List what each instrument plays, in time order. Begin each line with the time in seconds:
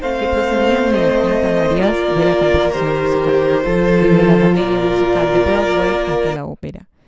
0.00 cello A3, viola C4, violin C5 F5
0.94 violin D#5
1.79 cello A#3, viola F4, violin A#4 D5
2.72 cello D#3, viola G4, violin C5
3.64 cello F3, viola F4, violin A4
4.54 cello A#2, violin A#4 D5
5.49 cello A#3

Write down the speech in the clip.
que procedían de distintas áreas de la composición musical desde la comedia musical de Broadway hasta la ópera.